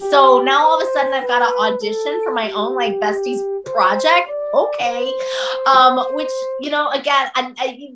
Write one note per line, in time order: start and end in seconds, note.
0.00 0.60 G4
0.61 1.20 C5
1.20 1.80 B4
1.80 2.41 A4
2.43 3.64 G4
3.64 4.25 C5
4.25 4.83 D5
4.83 6.64 C5